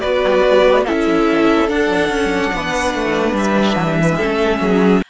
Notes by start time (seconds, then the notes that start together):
0.00 B3 F#4 B4 D5
0.86 C#4 E4 A4 E5
1.68 D4 F#5
2.09 C#4
2.53 B3 B4
2.94 A3
3.33 G3 E5
3.75 E3
4.17 A3 C#4 A4
4.60 F#3 G#4